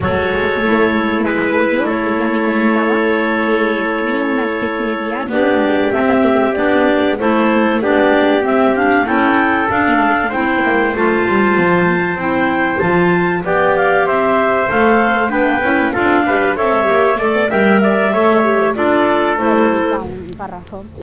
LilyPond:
<<
  \new Staff \with { instrumentName = "clarinet" } { \time 4/4 \tempo 4 = 96 cis''2 b'4 cis''4~ | cis''1~ | cis''8 d''4 e''4 d''4 c''8~ | c''8 d''4 e''8 f''8 g''4 f''8~ |
f''8 g''4 a''2 g''8~ | g''8 a''4 g''8 f''8 e''4 f''8~ | f''8 g''4 f''4 e''4 d''8 | g''8 e''4. d''4 c''4 | }
  \new Staff \with { instrumentName = "trumpet" } { \time 4/4 a'2 b'4 a'4~ | a'1~ | a'8 g'2. a'8~ | a'8 g'2 a'4.~ |
a'8 c''2.~ c''8~ | c''4. d''4 c''4.~ | c''8 b'4 a'8 b'8 cis''4 d''8 | e''8 d''8 cis''4 a'2 | }
  \new Staff \with { instrumentName = "clarinet" } { \time 4/4 fis'4 e'2.~ | e'1~ | e'8 d'4 c'4 d'4 e'8~ | e'8 d'4 c'8 d'8 e'4 d'8~ |
d'8 e'4 f'2 e'8~ | e'8 f'4 g'2 a'8~ | a'8 d'8 e'8 f'8 g'8 a'8 g'8 a'8 | ais'4 a'8 g'8 f'4 e'4 | }
  \new Staff \with { instrumentName = "double bass" } { \time 4/4 fis8 gis8 a4 gis4 a4~ | a1~ | a8 b4 c'4 b4 a8~ | a8 b4 c'4 cis'4 d'8~ |
d'8 c'8 ais8 a8 g8 f4 c'8~ | c'8 f4 b4 c'4 a8~ | a8 b8 cis'8 d'4 c'8 ais8 a8 | g4 a4 d'4 a4 | }
>>